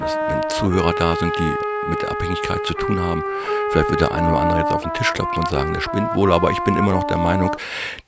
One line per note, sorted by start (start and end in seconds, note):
0.00 0.69 D#4
0.69 2.75 G#4
2.75 3.44 G4
3.46 4.13 G#4
4.13 4.82 D4
4.82 5.17 E4
5.17 5.52 F4
5.53 5.85 G4
5.85 6.19 E4
6.20 6.89 F4
6.91 7.58 D4